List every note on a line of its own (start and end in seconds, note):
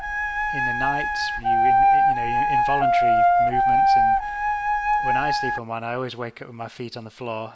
0.00 1.40 G#5
1.43 2.12 G5
2.12 2.80 G#5
2.80 3.50 F5
3.50 4.19 G5
4.19 5.58 G#5